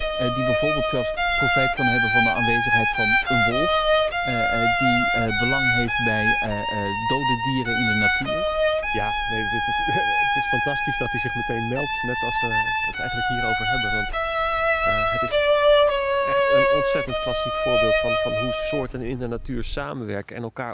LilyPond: \new Staff \with { instrumentName = "violin" } { \time 4/4 \tempo 4 = 102 dis''2 f''4 g''4 | gis''4 g''8 f''8 dis''4 f''4~ | f''4 fis''4 gis''4 ais''4~ | ais''4 fis''4 dis''4 gis''4~ |
gis''1 | a''2 fis''2 | e''2 d''4 cis''4~ | cis''4 dis''2. | }